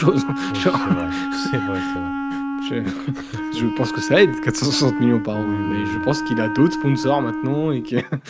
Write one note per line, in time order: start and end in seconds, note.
0.00 3.30 C#4
3.31 4.63 D#4
4.65 5.28 D4
5.28 7.91 D#4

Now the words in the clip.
choses. hein. Oui, Genre, c'est vrai, c'est vrai, c'est vrai. Je, je pense que ça aide, 460 millions par an. Oui, mais oui, je pense qu'il a d'autres sponsors maintenant et qu'il